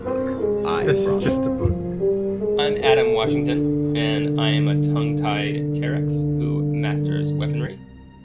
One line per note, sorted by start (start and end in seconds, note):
0.05 0.40 C4
0.40 0.81 G#3
0.81 1.22 G3
1.22 1.60 C4
1.60 1.99 F3
1.99 2.39 G3
2.39 2.79 G#3
2.82 3.22 A3
3.23 7.66 D3